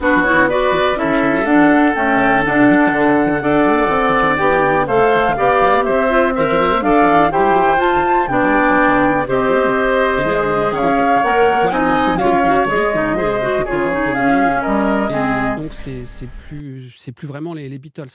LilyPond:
<<
  \new Staff \with { instrumentName = "flute" } { \time 4/4 \tempo 4 = 123 b'8 cis''8 d''4 e''4 fis''4 | g''4 fis''2.~ | fis''4 g''4 f''2 | e''4 c''4 f''4 g''4 |
a''4 g''2 dis''4~ | dis''2 f''4 fis''4 | gis''4 f''4 dis''2 | cis''4 f''4 dis''2 | }
  \new Staff \with { instrumentName = "oboe" } { \time 4/4 fis'4 b'4 a'2~ | a'2. d''4~ | d''2 c''4 d''4 | c''4 e''4 d''4 c''4~ |
c''4 d''2 c''4~ | c''2 cis''2 | dis''4 cis''2 c''4 | gis'2 ais'4 gis'4 | }
  \new Staff \with { instrumentName = "clarinet" } { \time 4/4 d'8 e'8 fis'4 e'4 d'4 | a4 d'2 a'4~ | a'4 g'4 a'4 g'4~ | g'8 f'8 ais'4 a'4 g'4 |
f'4 d'2 g'4~ | g'4 gis'2 ais'4 | dis'4 f'8 fis'8 gis'8 dis'8 gis'8 fis'8 | f'8 dis'8 cis'2 c'4 | }
  \new Staff \with { instrumentName = "bassoon" } { \time 4/4 b2 cis'4 d'4 | cis'4 d'4 d4 d'4 | c'4 b4 a4 b4 | c'2 d'4 e'4 |
f'4 b2 c'4~ | c'4 gis4 cis'4 ais4 | c'4 cis'4 gis2 | cis4 cis'4 g4 gis4 | }
>>